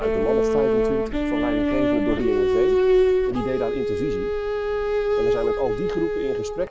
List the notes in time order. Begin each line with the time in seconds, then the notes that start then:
0.00 A3
1.12 D4
2.20 F#4
3.34 G#4